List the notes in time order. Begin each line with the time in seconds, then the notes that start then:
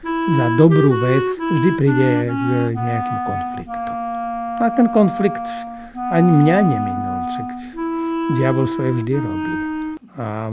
0.03 E4
0.68 G4
0.89 F#4
1.36 E4
1.83 D4
2.24 C#4
2.73 B3
3.66 A#3
5.92 B3
7.73 E4
9.08 D#4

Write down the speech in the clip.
za dobrú vec, vždy príde k nejakým konfliktom. A ten konflikt ani mňa neminul, však diabol svoje vždy robí. A